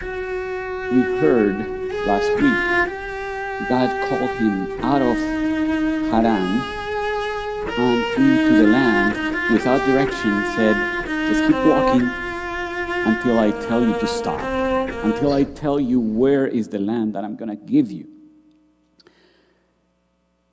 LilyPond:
\new Staff \with { instrumentName = "cello" } { \time 4/4 \tempo 4 = 125 fis'1 | gis'4 f'4 g'2~ | g'2 dis'2~ | dis'4 gis'2. |
ais'4 dis'4 f'4 dis'8 f'8 | g'4 f'2 dis'4 | c'4 f'2. | ais2 c'4 ais4 | }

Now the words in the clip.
we heard last week, God called him out of Haran and into the land without direction, said, Just keep walking until I tell you to stop, until I tell you where is the land that I'm going to give you.